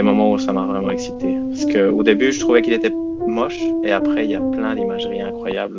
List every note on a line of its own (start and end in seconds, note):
0.00 0.79 C4
0.83 1.21 B3
1.21 1.58 C4
1.58 2.36 D4
2.40 3.19 E4
3.19 3.57 F4
3.57 3.97 E4
3.98 4.37 D4
4.37 4.75 C4
4.75 5.54 A#3